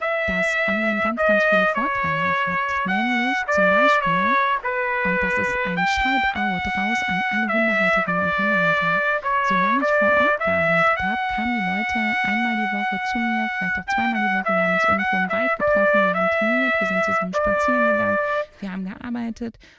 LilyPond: \new Staff \with { instrumentName = "trumpet" } { \time 4/4 \tempo 4 = 104 e''2 dis''4 cis''4~ | cis''4 fis''4 d''4 cis''4 | b'2 g''4 fis''4~ | fis''4 e''4 d''2 |
cis''4 d''4 e''4 fis''4~ | fis''1 | g''8 fis''8 e''4 fis''8 e''8 d''4 | e''2 d''2 | }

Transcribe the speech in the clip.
dass online ganz, ganz viele Vorteile auch hat. Nämlich zum Beispiel, und das ist ein Shoutout raus an alle Hundehalterinnen und Hundehalter. Solange ich vor Ort gearbeitet habe, kamen die Leute einmal die Woche zu mir, vielleicht auch zweimal die Woche. Wir haben uns irgendwo im Wald getroffen, wir haben trainiert, wir sind zusammen spazieren gegangen, wir haben gearbeitet